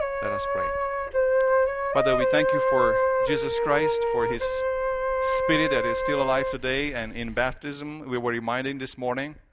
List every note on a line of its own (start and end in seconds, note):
0.00 1.09 C#5
1.13 1.66 C5
1.66 1.93 C#5
1.93 2.20 D#5
2.20 3.26 C5
3.26 4.35 A#4
4.39 6.58 C5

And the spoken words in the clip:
Let us pray. Father, we thank you for Jesus Christ, for his spirit that is still alive today. And in baptism, we were reminded this morning